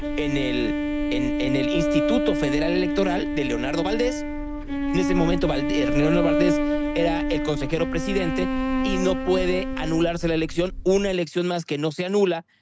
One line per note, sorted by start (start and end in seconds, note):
0.00 4.66 D4
4.66 5.42 C#4
5.42 7.75 D4
7.75 10.09 C4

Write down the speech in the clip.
en el, en, el Instituto Federal Electoral de Leonardo Valdés en ese momento, Leonardo Valdés era el consejero presidente y no puede anularse la elección, una elección más que no se anula